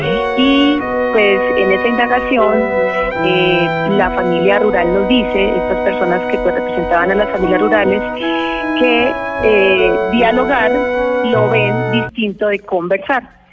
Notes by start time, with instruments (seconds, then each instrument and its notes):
0.00 tuba A#3, trombone F#4, horn C#5, trumpet F#5
0.78 tuba B3, horn B4, trumpet D#5
2.37 tuba G3, trombone B3, trumpet E5
2.75 tuba F#3
3.11 tuba E3, trombone E4, trumpet G5
3.89 tuba B3, trumpet F#5
4.71 trombone D#4
6.99 tuba C#4, trombone E4
7.40 tuba D#4, trombone F#4
7.82 tuba B3, trombone D#4
8.20 tuba E4, trombone E4, trumpet G#5
8.59 tuba D#4
8.97 tuba C#4, horn C#5
9.39 tuba B3
9.76 tuba A3, trumpet F#5
10.16 tuba F#3, horn A4
10.52 tuba B3, horn B4
10.94 trombone C#4
11.33 tuba B2, trombone D#4
11.69 horn A4